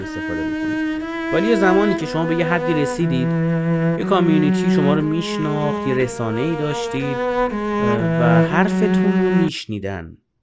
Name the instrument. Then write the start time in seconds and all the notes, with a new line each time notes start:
cello
0.00 D#4
1.00 E4
2.00 B3
3.00 E3
4.00 F#3
5.00 G#3
6.02 A#3
7.00 B3
7.50 G#3
8.00 E3
8.49 F#3